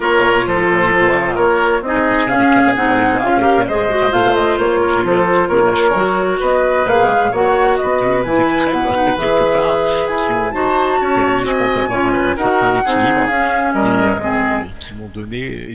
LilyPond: <<
  \new Staff \with { instrumentName = "flute" } { \time 4/4 \tempo 4 = 131 cis''4 c''2 cis''4 | dis''4 f''4 fis''4 f''4 | dis''4 f''8 dis''8 cis''4 c''4 | cis''2 dis''4 f''4 |
fis''4 dis''4 gis''4 fis''4 | e''2 gis''4 a''4~ | a''4 gis''2 fis''4~ | fis''4 f''4 dis''2 | }
  \new Staff \with { instrumentName = "oboe" } { \time 4/4 ais'4 a'2 ais'4 | gis'2.~ gis'8 ais'8 | c''2~ c''8 ais'8 a'4 | ais'2 b'2 |
cis''4 b'2.~ | b'2. c''4 | cis''4 dis''4 cis''8 b'8 ais'4 | gis'2 ais'4 gis'4 | }
  \new Staff \with { instrumentName = "clarinet" } { \time 4/4 f'1 | dis'4 cis'4 dis'4 f'8 g'8 | gis'8 fis'8 f'2.~ | f'4 fis'2 gis'4 |
fis'2 e'4. dis'8 | gis'2. fis'4~ | fis'2 f'4 fis'4 | dis'4 cis'2 c'4 | }
  \new Staff \with { instrumentName = "bassoon" } { \time 4/4 ais4 f2 ais4 | c'4 cis'4 c'4 cis'4 | gis4 a4 ais4 f4 | ais4 fis4 b4 ais8 gis8 |
ais4 b4 e4 b,4 | e2 e'4 dis'4 | cis'4 c'4 cis'4 dis'4 | c'4 cis'4 g4 gis4 | }
>>